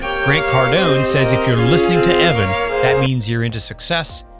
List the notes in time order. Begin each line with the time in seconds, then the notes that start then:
0.00 A#3 G4 C#5 G5
0.36 F5
0.73 C4 C5 D#5
1.17 A#4
1.53 C#4 F4 G#4 F5
1.93 C4
2.29 A#3 A#4 C#5
2.66 G#4 C5